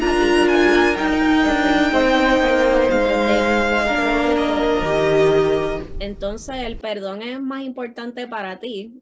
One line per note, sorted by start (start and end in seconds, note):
0.00 0.97 D4
0.00 0.95 F4
0.00 1.91 A#4
0.00 0.48 A#5
0.48 0.96 G#5
0.95 3.86 D#4
0.95 1.46 D#4
0.95 2.89 G5
1.46 1.91 D4
1.91 2.40 C4
1.91 3.84 C5
2.40 2.88 A#3
2.89 3.86 G#3
2.89 4.34 F5
3.84 4.81 A#3
3.84 4.84 D4
3.84 5.78 A#4
4.36 5.81 D#5
4.81 5.78 D#3
4.81 5.81 G4